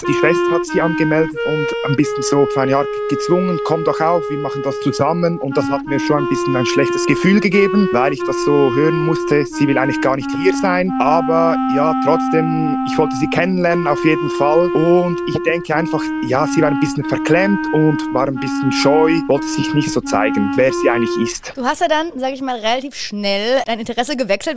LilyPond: \new Staff \with { instrumentName = "clarinet" } { \time 4/4 \tempo 4 = 90 f'4 dis'4 ais'4 gis'4~ | gis'1~ | gis'16 cis'8 dis'8 f'2 fis'8.~ | fis'16 f'2 dis'4 cis'8.~ |
cis'16 c'2.~ c'8.~ | c'8 f'2. dis'8~ | dis'8 cis'4 dis'2 cis'8~ | cis'4 dis'4 cis'4 f'4 | }